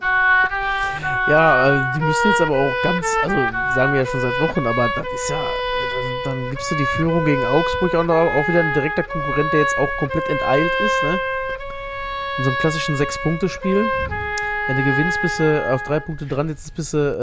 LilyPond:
\new Staff \with { instrumentName = "oboe" } { \time 4/4 \tempo 4 = 119 fis'4 g'4 fis'2 | ais'4 b'4 a'8 g'8 fis'4 | b'4 cis''4 b'2~ | b'4 cis''4 b'2 |
gis'2 cis''2 | c''2. cis''4~ | cis''2. c''4 | gis'1 | }